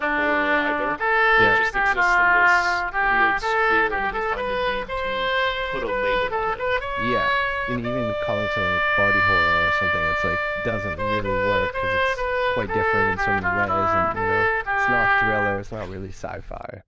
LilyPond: \new Staff \with { instrumentName = "oboe" } { \time 4/4 \tempo 4 = 123 d'2 a'4. g'8 | f'2 g'4 a'4 | g'8 a'8 b'4 c''2 | b'4 a'8 b'8 cis''2 |
d''1~ | d''2~ d''8 c''8 b'4 | c''4 b'4 a'4 g'8 f'8 | e'4 a'4 g'2 | }